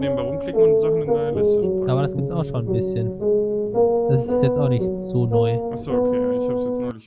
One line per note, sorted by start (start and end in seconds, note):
0.00 0.53 C#4
0.53 1.06 A3
1.07 1.33 A#3
1.34 1.61 G#3
1.61 2.14 F#3
2.14 2.66 C#3
2.66 3.19 F#3
3.19 3.72 G#3
3.74 4.27 A#3
4.27 4.78 B3
4.78 5.30 F#3
5.30 5.84 A#3
5.89 6.91 B3